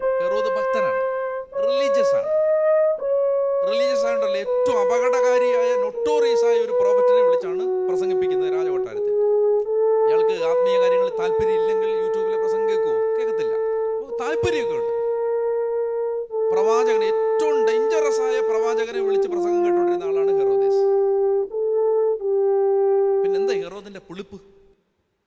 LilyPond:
\new Staff \with { instrumentName = "horn" } { \time 4/4 \tempo 4 = 81 c''2 cis''4 dis''4 | cis''2 b'2 | ais'4 b'4 fis'2 | gis'4 a'4 b'4 a'4~ |
a'2. ais'4~ | ais'2 a'2~ | a'4. g'8 f'4 g'4~ | g'4 a'4 g'2 | }